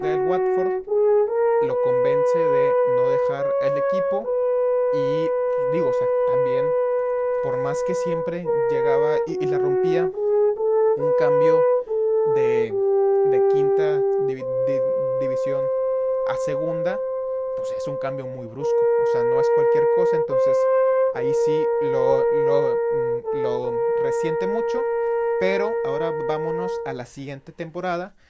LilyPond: \new Staff \with { instrumentName = "horn" } { \time 4/4 \tempo 4 = 71 fis'4 gis'8 ais'8 b'2 | cis''4 b'2.~ | b'2 ais'4 fis'4 | gis'8 a'8 b'4 a'4 g'4~ |
g'4 c''2.~ | c''2 ais'2 | c''4 ais'2~ ais'8 a'8 | ais'1 | }